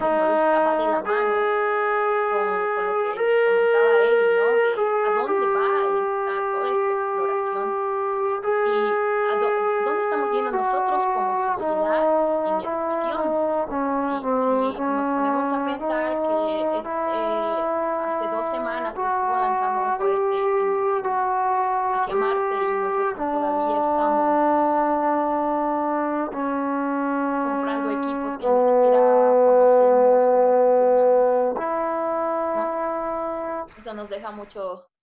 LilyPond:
\new Staff \with { instrumentName = "trombone" } { \time 4/4 \tempo 4 = 57 dis'4 gis'2 ais'4~ | ais'8 gis'8 g'2. | gis'2 fis'4 dis'4 | e'8 dis'8 cis'8 c'8 cis'4 dis'4 |
e'2 fis'4 g'4 | fis'4 g'4 d'2~ | d'4 cis'2 b4~ | b2 e'2 | }